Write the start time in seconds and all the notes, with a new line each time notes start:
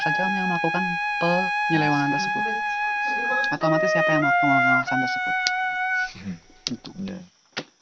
0.00 G#5
3.60 D#5
4.21 F5
4.86 F#5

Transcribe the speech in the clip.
saja kamu yang melakukan penyelewangan tersebut otomatis siapa yang melakukan pengawasan tersebut Hmm. gitu Iya.